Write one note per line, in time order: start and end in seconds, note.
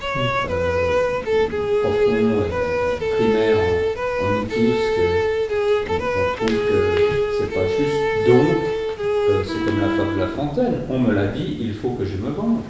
0.00 0.47 C#5
0.47 1.22 B4
1.25 1.50 A4
1.50 2.50 G#4
2.50 2.99 B4
2.99 3.95 A4
3.95 4.45 B4
4.49 5.48 A4
5.48 5.86 G#4
5.87 5.99 A4
5.99 6.36 B4
6.38 6.48 A4
6.48 7.48 G#4
7.50 8.96 A4
8.96 9.46 G#4
9.47 10.47 E4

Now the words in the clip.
Mm. euh, profond et primaire en, en nous tous que on, on trouve que c'est pas juste. Donc, euh, c'est comme la fable de la fontaine. On me l'a dit, il faut que je me venge.